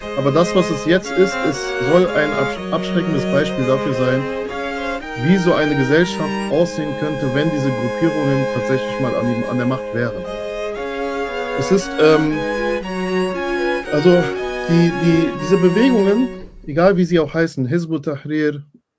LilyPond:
<<
  \new Staff \with { instrumentName = "violin" } { \time 4/4 \tempo 4 = 117 dis''2 f''4 fis''4 | f''4 dis''2.~ | dis''8. f''4 g''2 ais''16~ | ais''8. gis''2.~ gis''16~ |
gis''1 | dis''4 f''2 fis''4 | gis''4 ais''4 gis''4 fis''4 | gis''2 ais''2 | }
  \new Staff \with { instrumentName = "violin" } { \time 4/4 c''2 cis''2~ | cis''2~ cis''8. c''4~ c''16~ | c''8. cis''8 c''8 ais'2~ ais'16~ | ais'8. c''2.~ c''16~ |
c''1~ | c''4 cis''2. | b'4 cis''4. b'8 ais'4 | dis''4 cis''2. | }
  \new Staff \with { instrumentName = "viola" } { \time 4/4 gis'2. fis'4 | gis'4 ais'2 gis'4~ | gis'4.~ gis'16 dis'2~ dis'16~ | dis'1~ |
dis'1 | gis'2. cis'4 | dis'8 f'8 fis'4 f'4 fis'4~ | fis'4 f'4 fis'2 | }
  \new Staff \with { instrumentName = "cello" } { \time 4/4 gis2 cis'8 c'8 ais4 | gis4 fis2 gis8. c'16~ | c'8. cis'4 dis'2 g16~ | g8. gis2.~ gis16~ |
gis1~ | gis4 cis'4 b4 ais4 | gis4 fis4 cis'4 dis'8 cis'8 | b4 cis'4 fis2 | }
>>